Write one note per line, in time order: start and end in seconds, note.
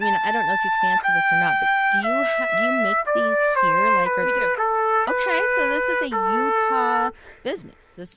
0.00 1.02 A5
1.03 2.03 G5
2.03 3.05 E5
3.06 3.55 D5
3.55 4.05 C5
4.05 4.56 B4
4.58 5.07 A4
5.07 6.08 B4
6.12 7.13 A4